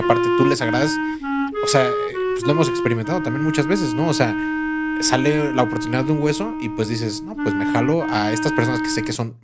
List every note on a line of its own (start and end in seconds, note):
0.00 0.57 F4
0.57 1.17 D#4
1.20 1.50 C#4
1.51 2.11 G#4
2.11 2.39 F#4
2.39 2.99 F4
3.00 7.34 D#4
7.34 7.94 D4
7.97 9.15 D#4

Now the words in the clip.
aparte tú les agradas. O sea, eh, pues lo hemos experimentado también muchas veces, ¿no? O sea, sale la oportunidad de un hueso y pues dices, no, pues me jalo a estas personas que sé que son